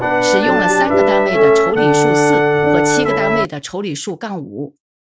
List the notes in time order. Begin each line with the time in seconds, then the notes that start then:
0.00 B3 D4 B4 F#5
0.42 F#3 A4 A5
0.66 G4
0.86 G3 B4 E5
1.31 A3 C#4 A4
1.74 D3 D4 F#5
2.63 D4
3.04 C#4 E4 E5